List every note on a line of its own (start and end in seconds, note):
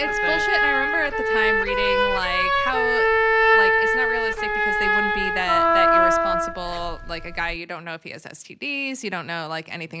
0.00 1.09 G#4
1.11 1.66 A4
1.66 2.21 B4
2.21 2.73 C#5
2.73 4.36 A4
4.37 5.46 G#4
5.46 6.55 E4